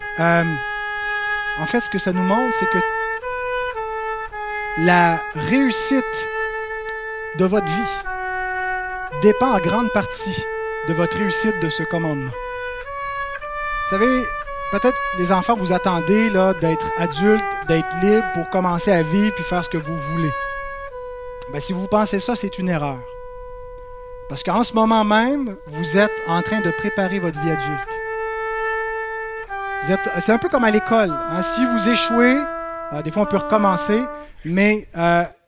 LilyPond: \new Staff \with { instrumentName = "oboe" } { \time 4/4 \tempo 4 = 56 gis'2 a'4 b'8 a'8 | gis'4 a'2 g'8 fis'8~ | fis'8 b'4 a'2 b'8 | cis''8 d''4 cis''4 b'4 a'8 |
g'8 fis'4 b'4 cis''4 b'8~ | b'1 | a'4. g'8 a'4. g'8~ | g'8 fis'8 e'2 d'4 | }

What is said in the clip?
euh, en fait, ce que ça nous montre, c'est que la réussite de votre vie dépend en grande partie de votre réussite de ce commandement. Vous savez, peut-être les enfants, vous attendez là, d'être adultes, d'être libres pour commencer à vivre puis faire ce que vous voulez. Ben, si vous pensez ça, c'est une erreur. Parce qu'en ce moment même, vous êtes en train de préparer votre vie adulte c'est un peu comme à l'école. Hein. Si vous échouez, euh, des fois on peut recommencer, mais euh,